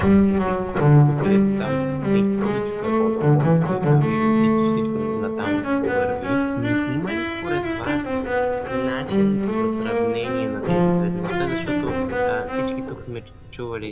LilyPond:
\new Staff \with { instrumentName = "double bass" } { \time 4/4 \tempo 4 = 149 g4 fis4 d4 g4 | c'4 g4 gis4 a4 | d8 e8 fis8 d8 a2~ | a4. d'8 cis'8 b4 cis'8~ |
cis'8 d'4 e'4 f'8 e'8 d'8 | c'8 b4 c'4 g4 a8~ | a8 ais4 c'4 f4. | f'8 e'8 d'8 c'8 b4 c'4 | }